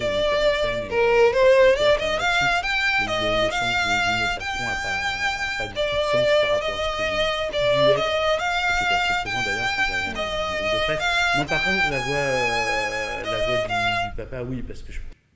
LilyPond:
\new Staff \with { instrumentName = "violin" } { \time 4/4 \tempo 4 = 136 d''2 ais'4 c''4 | d''8 dis''8 f''4 g''4 dis''4 | f''2 g''2~ | g''4 d''2 dis''4~ |
dis''4 d''4 dis''4 f''4~ | f''4 g''2 dis''4~ | dis''4 f''4 g''4 gis''4~ | gis''2 dis''4 f''4 | }